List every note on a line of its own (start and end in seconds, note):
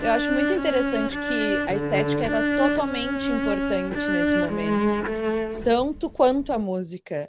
0.00 0.56 D4
0.56 1.12 C#4
1.12 1.68 D4
1.69 2.25 D3
2.26 2.79 D4
2.79 3.91 C#4
3.94 4.48 D4
4.48 5.04 G#3
5.05 5.61 A3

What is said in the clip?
Eu acho muito interessante que a estética é totalmente importante nesse momento, tanto quanto a música.